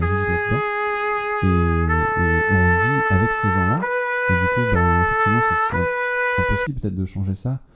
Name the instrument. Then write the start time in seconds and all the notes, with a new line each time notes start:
trumpet
0.01 G#4
1.88 A4
3.81 B4
4.75 A4
5.72 B4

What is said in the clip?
agissent là-dedans. Et, on le vit avec ces gens-là. Et du coup, ben, effectivement, c'est un- impossible peut-être de changer ça